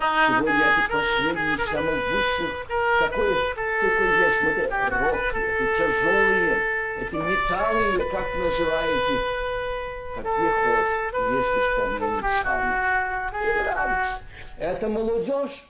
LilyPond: \new Staff \with { instrumentName = "oboe" } { \time 4/4 \tempo 4 = 135 dis'4 gis'4 ais'4 gis'8 ais'16 gis'16 | b'2 ais'4 b'4 | a'2~ a'8 g'8 fis'8 b'8 | a'1 |
d''4 cis''4 b'2~ | b'2. a'4~ | a'4 b'2 a'8 g'8 | fis'2 gis'4 fis'4 | }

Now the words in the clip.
сегодня эти последние самых высших, какой, кто такой есть, смотри, роки, эти тяжелые, эти металлы, как называете, какие хочешь, есть исполнение псалмов. И нравится. Это молодежь,